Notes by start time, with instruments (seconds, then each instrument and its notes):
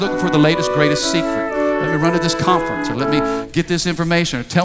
0.00 bassoon B2, clarinet D4, oboe F#4, flute B4
0.50 bassoon B3, clarinet F#4, oboe B4, flute D5
0.98 bassoon C#4, clarinet E4, flute E5
1.24 oboe A4
1.50 bassoon D4, clarinet F#4, flute D5
1.74 flute C#5
1.98 bassoon E4, clarinet E4, flute B4
2.47 bassoon E3, oboe G#4
2.71 clarinet D4
2.96 bassoon A2, clarinet C#4, oboe E4, flute A4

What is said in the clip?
looking for the latest, greatest secret. Let me run to this conference, or let me get this information, or tell